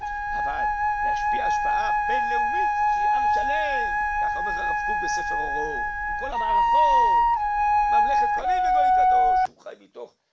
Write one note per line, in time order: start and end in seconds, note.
0.00 6.32 G#5
6.32 7.35 A#5
7.35 8.40 G#5
8.41 9.45 F#5